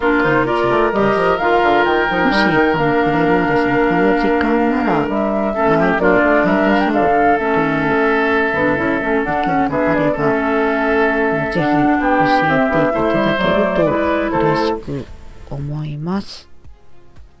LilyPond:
<<
  \new Staff \with { instrumentName = "flute" } { \time 4/4 \tempo 4 = 130 ais'8 c''8 d''4 dis''4 f''4 | g''2 f''2~ | f''2. e''4~ | e''4 d''4 e''8 f''16 g''16 f''4 |
e''1 | fis''4 e''8 d''8 e''2~ | e''4 fis''4 g''4 e''4~ | e''4 d''2 c''4 | }
  \new Staff \with { instrumentName = "oboe" } { \time 4/4 f'4 ais'2.~ | ais'1~ | ais'1 | a'8 g'8 f'4 ais'4 a'4~ |
a'1~ | a'4 gis'4 a'2~ | a'2 g'2 | c''2 b'4 a'4 | }
  \new Staff \with { instrumentName = "clarinet" } { \time 4/4 d'8 dis'8 f'4 g'4 f'4~ | f'8 dis'16 d'16 dis'4 d'2~ | d'1 | cis'4 d'2. |
cis'2~ cis'8 d'8 e'8 cis'8 | d'8 cis'8 d'4 cis'2~ | cis'4 d'2 c'8 d'8 | e'4 a4 e'2 | }
  \new Staff \with { instrumentName = "bassoon" } { \time 4/4 ais4. a8 g8 f8 dis8 d8 | dis8 f8 g8 dis8 ais2~ | ais2~ ais8 a8 g4 | a4 ais8 a8 g4 d4 |
a2~ a8 b8 cis'8 a8 | d'8 cis'8 b4 a2~ | a4 d'4 b4 c'8 b8 | a8 g8 fis4 gis4 a4 | }
>>